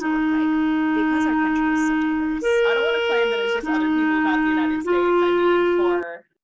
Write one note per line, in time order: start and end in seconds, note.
0.00 2.40 D#4
2.41 3.61 A#4
3.63 4.83 D#4
4.84 6.03 F4